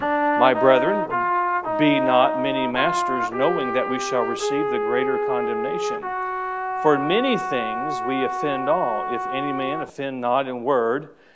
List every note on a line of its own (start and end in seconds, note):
0.00 0.54 D4
0.54 1.09 D#4
1.10 1.64 F4
1.64 2.74 D#4
2.76 3.31 F4
3.32 4.39 G4
4.39 6.02 G#4
6.02 9.87 F#4